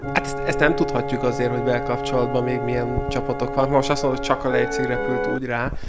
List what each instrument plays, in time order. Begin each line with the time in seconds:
0.00 tuba C#3, trombone C#4, horn G#4, trumpet F5
3.54 tuba C#4
4.46 tuba A3, horn A4, trumpet F#5
4.92 tuba G#3, horn B4